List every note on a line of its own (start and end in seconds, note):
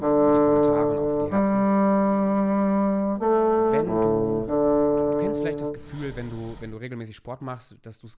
0.00 1.28 D3
1.30 3.19 G3
3.19 3.83 A3
3.85 4.47 A2
4.47 5.74 D3